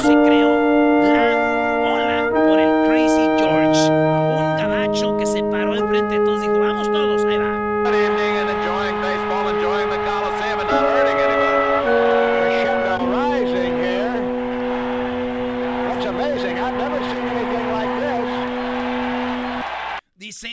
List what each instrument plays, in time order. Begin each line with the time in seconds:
0.00 trombone D4, tuba D4, horn A#4, trumpet F5
1.15 tuba A#3
2.30 trombone D#4, tuba D#4, trumpet G5
3.46 tuba D#3
4.61 tuba G#3, horn C5, trumpet D#5
5.78 trombone G#4
10.67 tuba C#4, horn C#5, trumpet E5
11.83 tuba A#3, trombone F#4, trumpet F#5
12.99 tuba B3, horn B4, trumpet D#5